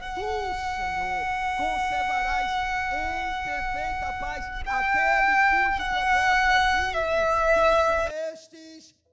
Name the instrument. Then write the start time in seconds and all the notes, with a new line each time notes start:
violin
0.00 F#5
4.65 G5
5.78 F#5
6.93 E5